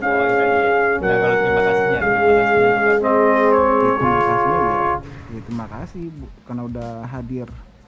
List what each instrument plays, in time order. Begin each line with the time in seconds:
0.00 trombone C#4, tuba C#4, horn G#4, trumpet F5
1.00 tuba F#3, horn A#4, trumpet F#5
2.00 tuba G#3, horn G#4, trumpet F5
3.00 trombone C4, trumpet D#5
3.51 trumpet C#5
4.01 tuba C#3, trombone F4